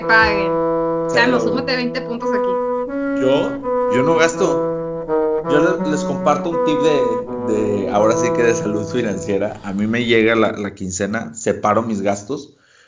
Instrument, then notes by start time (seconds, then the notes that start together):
bassoon
0.00 E3
2.19 B3
2.86 C#4
3.62 B3
4.33 E3
5.06 D#3
5.42 E3
5.77 F#3
6.49 B3
7.26 B2
7.95 E3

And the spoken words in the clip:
paguen. O sea, no, súmate 20 puntos aquí. ¿Yo? Yo no gasto. Yo les, comparto un tip de, ahora sí que de salud financiera. A mí me llega la, quincena, separo mis gastos,